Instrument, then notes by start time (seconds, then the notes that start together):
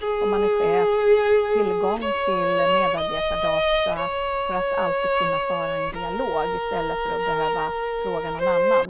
violin
0.00 G#4
2.01 C#5
2.96 D#5
3.96 C#5
5.94 A#4
8.38 C5